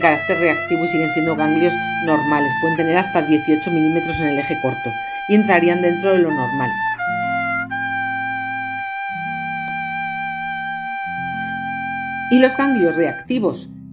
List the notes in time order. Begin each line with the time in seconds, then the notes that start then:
0.00 E5
0.67 F5
1.38 G5
2.07 A5
2.76 G5
6.28 A5
6.98 F5
7.69 G5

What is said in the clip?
carácter reactivo y siguen siendo ganglios normales. Pueden tener hasta 18 milímetros en el eje corto y entrarían dentro de lo normal. Y los ganglios reactivos,